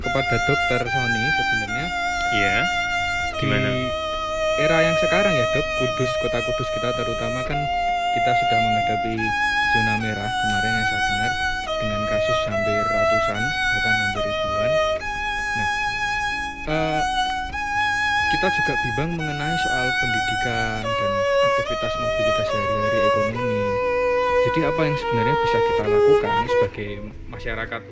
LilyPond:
\new Staff \with { instrumentName = "violin" } { \time 4/4 \tempo 4 = 72 f''4 g''4 f''2 | dis''1~ | dis''4 f''2 gis''4 | fis''2 dis''4 e''4 |
fis''4 dis''4 gis''2 | fis''4 gis''2 fis''4~ | fis''4 cis''4 dis''4 cis''4 | b'2 ais'4 gis'8 ais'16 b'16 | }